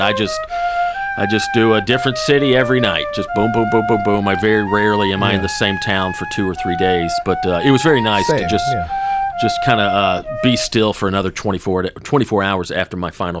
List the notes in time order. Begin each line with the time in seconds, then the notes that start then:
0.00 C5
0.23 D#5
0.49 F5
0.93 G5
1.89 F5
2.09 D#5
2.36 D5
3.27 F5
4.21 G5
4.45 G#5
4.66 A#5
5.13 G#5
6.53 F#5
6.99 F5
7.24 F#5
7.46 G#5
7.91 A#5
8.40 F5
8.87 G5
9.31 F5
10.23 D#5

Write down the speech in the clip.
I just I just do a different city every night. Just boom, boom, boom, boom, boom. I very rarely am I in the same town for two or three days, but uh, it was very nice to just yeah. just kind of uh, be still for another 24, to- 24 hours after my final